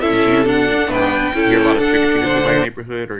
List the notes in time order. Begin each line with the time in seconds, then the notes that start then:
0.00 C#4 E4 A4 E5
0.45 D4 F#5
0.88 B3 B4 G5
1.33 C#4 E4 A4
1.77 D4 F#5
2.23 D3 C5